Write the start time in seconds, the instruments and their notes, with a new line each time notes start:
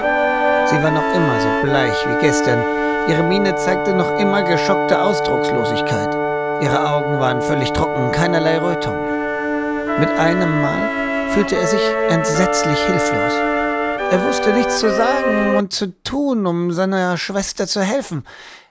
0.00 cello B3, trombone D4, horn D5, trumpet G5
0.82 cello C#4, trombone E4, horn A4, trumpet A5
1.66 trombone D4, cello D4, trumpet F#5
3.31 cello D3
9.07 cello D4
9.86 trombone E4, trumpet E5
10.71 cello C#4
11.51 cello A3, trombone A4, horn C#5
12.34 cello D4, horn D5, trumpet F5
13.97 cello B3, trombone G4, trumpet G5
14.80 cello C4, horn C5, trumpet D#5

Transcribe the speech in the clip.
Sie war noch immer so bleich wie gestern. Ihre Miene zeigte noch immer geschockte Ausdruckslosigkeit. Ihre Augen waren völlig trocken, keinerlei Rötung. Mit einem Mal fühlte er sich entsetzlich hilflos. Er wusste nichts zu sagen und zu tun, um seiner Schwester zu helfen.